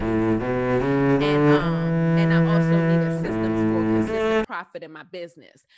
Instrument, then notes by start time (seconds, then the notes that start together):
cello
0.00 A2
0.40 B2
0.80 C#3
1.19 D3
1.61 E3
3.27 A2
4.07 A3